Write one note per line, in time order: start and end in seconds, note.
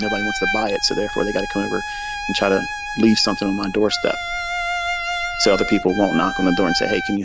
0.00 0.65 G5
0.66 3.88 G#5
3.88 5.84 F5
5.88 7.17 G5